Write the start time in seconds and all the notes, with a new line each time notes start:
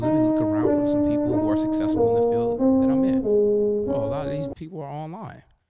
0.01 D#4
0.65 D4
1.31 D#4
1.96 A#3
2.58 C4
3.23 G#3
3.86 C#4